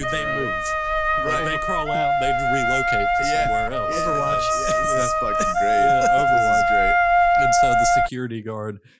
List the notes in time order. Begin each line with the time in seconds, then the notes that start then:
0.01 D#5
1.85 F5
3.70 D#5
5.53 F5